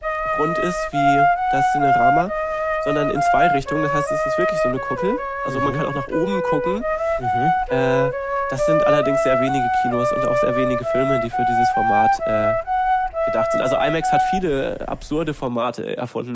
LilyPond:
\new Staff \with { instrumentName = "flute" } { \time 4/4 \tempo 4 = 133 dis''2 f''4 fis''4 | f''4 dis''2 f''4 | cis''4 dis''4. cis''8 b'8 cis''8~ | cis''4. b'4. dis''8 e''8 |
fis''4 b'4 cis''4 d''4 | e''4 fis''4 d''2 | e''4 fis''4 g''4 e''4 | fis''4 e''2 fis''4 | }